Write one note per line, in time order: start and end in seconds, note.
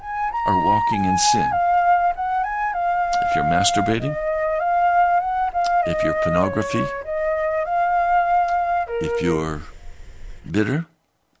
0.00 0.31 G#5
0.31 0.92 A#5
0.92 1.51 G#5
1.51 2.13 F5
2.15 2.43 F#5
2.43 2.73 G#5
2.73 3.95 F5
3.99 4.59 D#5
4.59 5.19 F5
5.19 5.50 F#5
5.53 5.82 F5
5.82 6.42 D#5
6.42 7.04 C#5
7.04 7.64 D#5
7.64 8.87 F5
8.87 9.48 A#4